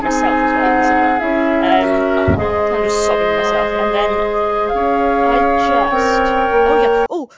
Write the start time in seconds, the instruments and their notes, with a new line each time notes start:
0.00 bassoon C4, clarinet D#4, oboe G#4, flute G#5
0.60 flute F#5
1.19 bassoon C#4, clarinet E4, flute E5
1.77 clarinet F#4, oboe A#4
2.36 bassoon G#3, clarinet G#4, oboe C5, flute D#5
4.67 bassoon C#4, flute F5
4.74 oboe C#5
5.89 bassoon C4, clarinet A#4, flute G5
6.51 bassoon A#3